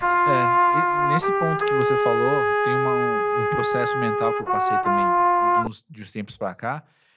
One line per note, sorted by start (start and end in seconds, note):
0.01 1.22 F4
1.22 1.60 G4
1.60 4.43 G#4
4.46 4.84 F#4
4.84 5.65 F4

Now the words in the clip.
É, nesse ponto que você falou, tem uma, um, um processo mental que eu passei também de uns, de uns tempos pra cá,